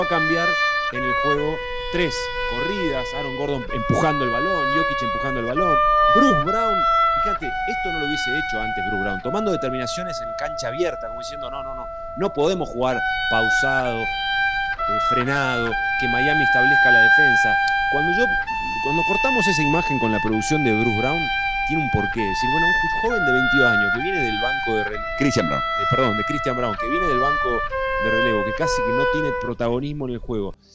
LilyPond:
\new Staff \with { instrumentName = "oboe" } { \time 4/4 \tempo 4 = 65 d''4 cis''8 b'2~ b'8 | cis''2 d''4 e''4 | fis''2 e''2~ | e''2 fis''4 g''4 |
e''8 f''8 g''2. | a''2 g''2 | a''4 f''4 g''4 e''4~ | e''4 d''4 c''4 b'4 | }